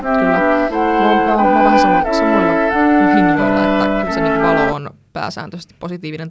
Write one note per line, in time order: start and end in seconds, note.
0.00 0.33 C4
0.00 0.35 C4
0.00 0.70 G4
0.00 0.71 E5
0.33 0.67 B3
0.33 0.68 D4
0.68 1.36 A3
0.68 1.35 E4
0.68 1.37 C5
0.68 1.37 F#5
1.36 2.04 B3
1.36 2.04 D4
1.36 2.03 B4
1.36 2.04 G5
2.03 2.71 C#4
2.03 2.71 E4
2.03 3.37 A4
2.03 2.70 E5
2.70 4.05 D4
2.70 3.37 D4
2.70 3.37 F#5
3.37 4.04 G3
3.37 4.04 B4
3.37 4.73 E5
4.05 4.73 A3
4.05 4.73 C#4
4.05 4.38 A4
4.38 4.72 G4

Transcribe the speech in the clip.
Kyllä. Mä oon, mä oon, mä oon vähän samo, samoilla linjoilla, että kyllä se niin kuin valo on pääsääntöisesti positiivinen.